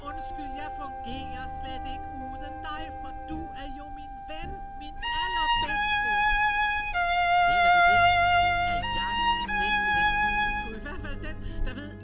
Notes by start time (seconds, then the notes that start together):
0.00 G5
5.02 A#5
5.67 G#5
6.93 F5
8.82 A#5
9.48 G#5